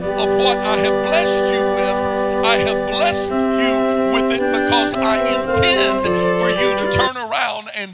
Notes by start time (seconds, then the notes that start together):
0.00 G3 B3 G4 D5
3.29 C4 E5
4.36 B3 D4 G5
4.92 C4 E5
5.17 B3
5.45 A3 C5 F5
5.73 G3 E5
6.02 F3 A4 D5
6.54 G3 G4 B4
6.85 F4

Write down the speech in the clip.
of what I have blessed you with, I have blessed you with it because I intend for you to turn around and